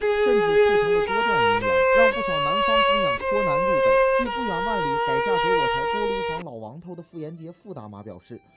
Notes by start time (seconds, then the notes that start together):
0.00 G#4
1.07 A#4
1.60 C5
2.12 C#5
3.20 C5
4.25 A#4